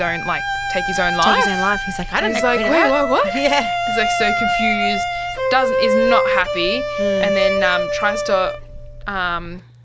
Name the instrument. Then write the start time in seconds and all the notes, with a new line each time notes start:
violin
0.00 G5
2.17 E5
3.24 F5
5.36 C5
6.45 D5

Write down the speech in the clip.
own, like, take his own life. Take his own life. He's like, I don't He's like, wait, what? What? Yeah. He's like so confused, doesn't is not happy, Hmm. and then um, tries to um,